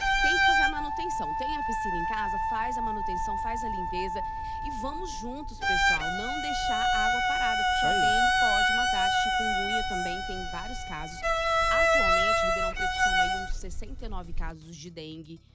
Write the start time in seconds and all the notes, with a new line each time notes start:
0.00 G5
0.74 A5
5.61 G5
6.00 F#5
11.22 E5
12.76 F#5